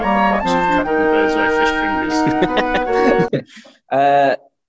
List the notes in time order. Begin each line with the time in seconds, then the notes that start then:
0.00 G3 A#3 C#5 A#5
0.31 D#5
0.39 F3 C4 C5 A5
0.67 D4
0.82 D#3 D#4 A#4 G5
2.06 D#4 F#5
2.46 B3 B4
2.85 A#3 F#4 C#5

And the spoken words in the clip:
up a box of Captain Birds Eye fish fingers? uh,